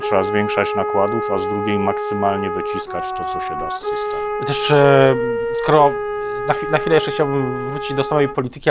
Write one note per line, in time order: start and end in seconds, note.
0.00 2.86 G#4
2.86 3.81 F#4
3.83 4.78 G#4
4.78 5.74 A#4
5.75 8.35 G#4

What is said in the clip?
trzeba zwiększać nakładów, a z drugiej maksymalnie wyciskać to, co się da z systemu. Też e, skoro na, chwilę, na chwilę jeszcze chciałbym wrócić do samej polityki,